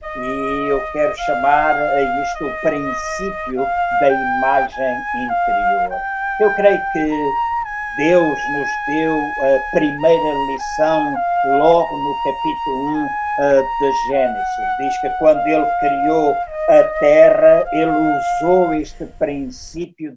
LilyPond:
\new Staff \with { instrumentName = "flute" } { \time 4/4 \tempo 4 = 102 dis''2 f''2 | dis''2 f''4 g''4 | gis''4 f''4 g''2 | ais''4 gis''2.~ |
gis''4 ais''4 gis''4 f''4 | ais''2 gis''4 ais''4 | fis''2 f''2 | dis''2 f''2 | }